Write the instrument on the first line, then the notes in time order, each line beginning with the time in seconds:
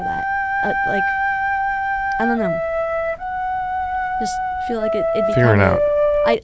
flute
0.00 G5
2.36 E5
3.17 F#5
4.76 E5
5.56 D5